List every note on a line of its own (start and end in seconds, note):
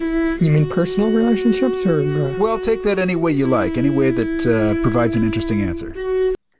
0.00 0.38 E4
0.38 3.41 F#4
3.42 5.92 E4
5.95 6.35 F#4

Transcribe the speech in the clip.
you mean personal relationships or uh... well take that any way you like any way that uh, provides an interesting answer.